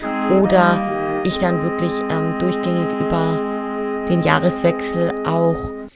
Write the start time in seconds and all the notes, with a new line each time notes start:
0.00 G#3 C4 D#4 G#4
0.42 G3 A#3 D#5
0.86 D#3 G4
1.28 G#3 C4 G#4